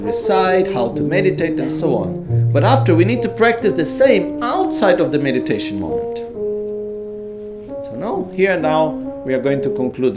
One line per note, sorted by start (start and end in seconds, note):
0.03 0.22 A#3
0.22 0.44 A3
0.45 0.90 G3
0.91 1.37 D3
1.37 1.81 D#3
1.81 2.27 F3
2.27 3.15 A#2
3.15 3.60 A#3
3.60 4.05 C4
4.05 4.50 D4
4.50 5.85 D#4
5.87 6.32 A#3
6.33 7.67 G#3
7.67 8.12 C#4
8.13 8.59 F#3
8.59 9.03 C4
9.03 9.47 C#4
9.47 9.91 G#3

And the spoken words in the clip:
recite, how to meditate, and so on. But after, we need to practice the same outside of the meditation moment. So now, here and now, we are going to conclude